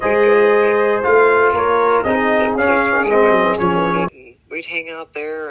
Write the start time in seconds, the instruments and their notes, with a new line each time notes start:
0.00 tuba G#3, trombone G#4, horn C5, trumpet D#5
1.03 tuba A3, trombone F4, trumpet F5
1.52 tuba A#3, horn A#4, trumpet C#5
2.03 tuba C4, trombone D#4, horn G#4, trumpet D#5
2.55 tuba C#4, trombone C#4, trumpet F5
3.05 tuba G#3, trombone C4, trumpet D#5
3.30 tuba F#3
3.57 tuba F3, trombone C#4, trumpet C#5